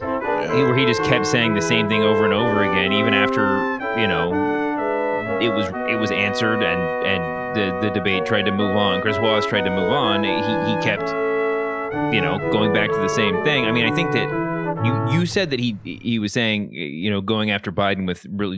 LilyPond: <<
  \new Staff \with { instrumentName = "trumpet" } { \time 4/4 \tempo 4 = 126 a'8 b'8 c''2 b'4 | c''4 d''4 e''4 a''4 | g''4 fis''4 e''2 | dis''1~ |
dis''4 cis''4 dis''4 e''4 | fis''4 gis''2 e''4~ | e''4 fis''4 e''8 d''8 cis''4 | d''8 cis''8 b'2 a'4 | }
  \new Staff \with { instrumentName = "horn" } { \time 4/4 e'8 gis'8 a'2 gis'4 | a'4 g'2. | a'2 b'4 cis''4 | b'1~ |
b'4 cis''4 b'4 gis'4 | b'2. a'4~ | a'2 gis'4 a'4~ | a'2~ a'8 gis'8 e'4 | }
  \new Staff \with { instrumentName = "trombone" } { \time 4/4 c'8 d'8 e'4 fis'4 e'4~ | e'4 d'4 c'2 | e'4 d'2 cis'4 | fis'1~ |
fis'2. e'4 | dis'4 e'8 d'4. cis'4~ | cis'4 d'8 cis'8 b4 e'4 | a8 e'8 fis'4 e'8. d'16 cis'4 | }
  \new Staff \with { instrumentName = "tuba" } { \time 4/4 c'8 b8 a4 dis4 e4 | a4 b4 c'2 | cis'4 d'4 gis4 ais4 | b1~ |
b4 ais4 b4 cis'4 | b8 a8 e'4 e4 a4~ | a4 d4 e4 a8 gis8 | fis8 e8 d4 e4 a,4 | }
>>